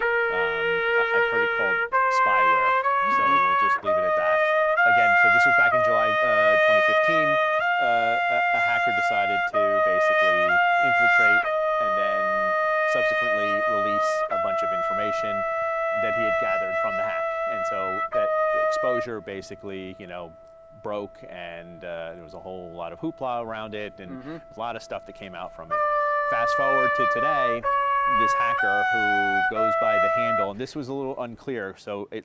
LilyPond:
\new Staff \with { instrumentName = "trumpet" } { \time 4/4 \tempo 4 = 63 ais'2 c''4 cis''4 | dis''4 f''4 dis''2 | f''2 dis''4 f''4 | dis''2. e''4~ |
e''2. dis''4 | e''1~ | e''2. d''4~ | d''4 cis''4 fis''4 e''4 | }